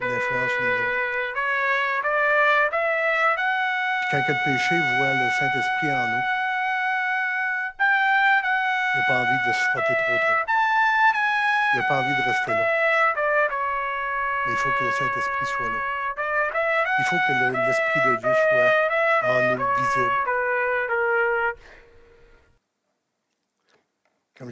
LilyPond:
\new Staff \with { instrumentName = "trumpet" } { \time 4/4 \tempo 4 = 89 b'2 cis''4 d''4 | e''4 fis''2.~ | fis''2.~ fis''8 g''8~ | g''8 fis''2 e''4 a''8~ |
a''8 gis''4 fis''4 e''4 d''8 | cis''1 | d''8 e''8 fis''4 e''4 dis''4 | e''8 dis''8 cis''4 b'4 ais'4 | }